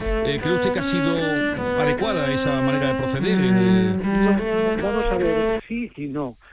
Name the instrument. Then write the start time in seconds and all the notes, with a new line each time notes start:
cello
0.00 A3
0.41 B3
0.77 C#4
1.19 D4
1.57 B3
2.00 C4
3.19 F#3
4.03 G3
4.38 A3
4.80 A#3
5.21 A3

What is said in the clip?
Eh, ¿Cree usted que ha sido adecuada esa manera de proceder? Eh, no, vamos a ver, sí y no.